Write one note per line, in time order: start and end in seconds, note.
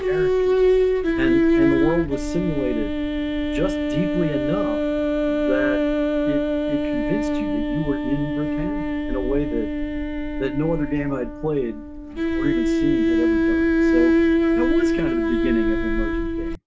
0.00 1.03 F#4
1.03 2.07 E4
2.09 12.16 D4
12.16 16.55 E4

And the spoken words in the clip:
characters. And, and the world was simulated just deeply enough that it, it convinced you that you were in Britannia in a way that, that no other game I'd played uh, or even seen had ever done. So that was kind of the beginning of emergent gameplay